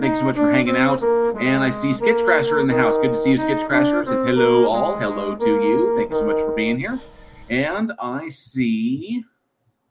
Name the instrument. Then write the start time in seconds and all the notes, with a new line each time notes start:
bassoon
0.00 D#4
0.34 D4
0.65 C4
1.00 A#3
1.33 G#3
1.99 A#3
2.68 D#3
3.36 D#4
3.70 D4
4.05 C4
4.35 A#3
4.72 G#3
5.38 A#3
6.09 D#3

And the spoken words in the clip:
Thank you so much for hanging out. And I see Sketch Crasher in the house. Good to see you, Sketch Crasher. Says hello, all. Hello to you. Thank you so much for being here. And I see.